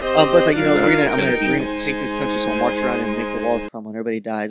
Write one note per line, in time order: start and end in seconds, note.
0.00 0.49 C4
0.00 0.53 G4
0.00 0.53 C5
0.00 0.53 D#5
0.49 1.02 D4
0.49 1.06 F4
0.49 1.59 A#4
0.49 1.07 F5
1.06 3.69 D#4
1.06 1.58 D#4
1.06 1.58 G5
1.58 3.69 G#3
1.58 3.69 C5
1.58 3.68 G#5